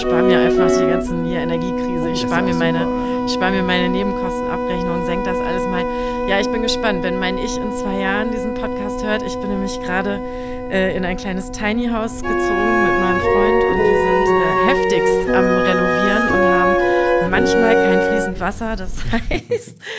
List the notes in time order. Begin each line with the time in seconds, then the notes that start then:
0.00 B3 F#4 D#5
0.53 C#4 E5
1.03 D#4 B4 F#5
12.22 F4 C#5 G#5
13.21 A#3 F#4 A#5
13.76 G#3 B4
14.26 F#3 C#5
14.75 A#4
15.25 B3 D#5 G#5
16.28 C#4 F4 C#5
16.79 B4
17.29 F#3 C#4 A#4 F#5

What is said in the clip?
spare mir einfach die ganzen hier Energiekrise. Oh, ich spare mir meine, super, ja. ich spare mir meine Nebenkostenabrechnung, senk das alles mal. Ja, ich bin gespannt, wenn mein Ich in zwei Jahren diesen Podcast hört. Ich bin nämlich gerade äh, in ein kleines Tiny House gezogen mit meinem Freund und wir sind äh, heftigst am Renovieren und haben manchmal kein fließend Wasser. Das heißt,